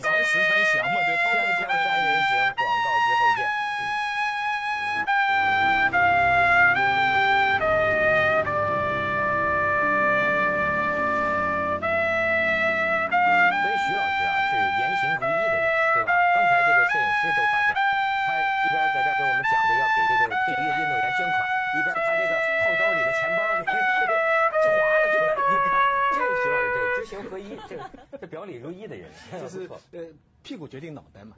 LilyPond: \new Staff \with { instrumentName = "trumpet" } { \time 4/4 \tempo 4 = 71 dis''4 f''4 g''4 ais''4 | gis''2 g''4 f''4 | g''4 dis''4 d''2~ | d''2 e''4. f''8 |
g''2 e''4 f''4 | gis''4 g''2 a''4 | fis''2 e''2 | fis''8 e''8 dis''4 cis''4 b'4 | }